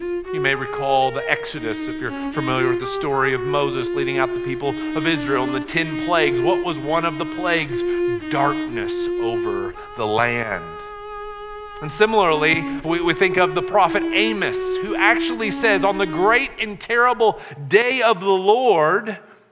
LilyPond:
\new Staff \with { instrumentName = "viola" } { \time 4/4 \tempo 4 = 117 f'8 fis'8 gis'4 ais'4 dis'4 | cis'8 dis'8 f'8 g'8 gis'8 fis'8 f'4~ | f'4 dis'4 d'4 dis'4 | f'4 dis'2 f'4 |
dis'4 f'2 gis'4~ | gis'1 | cis'4 fis'2 e'4 | fis'4 e'4 cis'4 dis'4 | }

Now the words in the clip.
You may recall the Exodus, if you're familiar with the story of Moses leading out the people of Israel and the 10 plagues. What was one of the plagues? Darkness over the land. And similarly, we, we, think of the prophet Amos, who actually says, On the great and terrible day of the Lord,